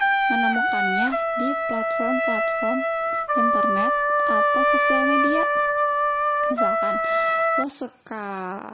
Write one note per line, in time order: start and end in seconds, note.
0.00 0.54 G5
0.54 1.09 F#5
1.11 3.28 E5
3.28 6.55 D5
6.57 7.64 E5